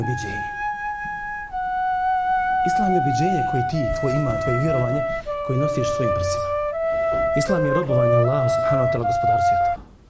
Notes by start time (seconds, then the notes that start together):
0.00 G#5
1.49 F#5
3.72 E5
5.25 D5
6.72 E5
7.47 C5
7.88 D5
8.23 E5
9.01 F5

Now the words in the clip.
objeđenje. Islam je objeđenje koje ti, tvoj ima, tvoje vjerovanje, koje nosiš svojim prsima. Islam je robovanje Allahu subhanahu wa ta'ala gospodar svijeta.